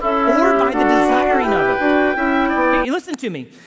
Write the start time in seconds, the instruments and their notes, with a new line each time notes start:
0.00 bassoon C#4, oboe E4, clarinet A4, flute E5
0.40 clarinet G4
0.72 bassoon D4, clarinet F#4, oboe A4, flute F#5
1.07 oboe B4
1.29 oboe A4
1.40 bassoon E4, clarinet G4, flute G5
1.46 oboe B4
1.78 bassoon D4, clarinet F#4
2.15 bassoon C#4, clarinet E4, oboe E5
2.49 bassoon B3, oboe D5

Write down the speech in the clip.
or by the desiring of it. Hey, listen to me.